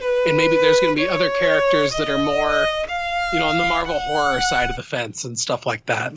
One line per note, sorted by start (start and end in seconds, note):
0.00 0.95 B4
0.97 1.91 C#5
1.91 2.86 D#5
2.87 3.83 F5
3.84 4.78 F#5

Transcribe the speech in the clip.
and maybe there's going to be other characters that are more you know, on the Marvel horror side of the fence and stuff like that.